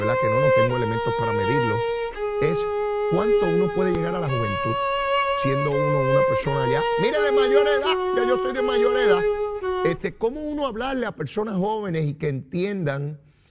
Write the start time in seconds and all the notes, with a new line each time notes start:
0.00 C5
0.69 A#4
2.15 G#4
4.28 C#5
5.71 C5
6.45 A#4
7.14 G#4
7.83 F#4
8.55 G#4
9.60 F#4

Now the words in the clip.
verdad que no, no tengo elementos para medirlo, es cuánto uno puede llegar a la juventud siendo uno una persona ya, mire, de mayor edad, ya yo soy de mayor edad. Este, ¿Cómo uno hablarle a personas jóvenes y que entiendan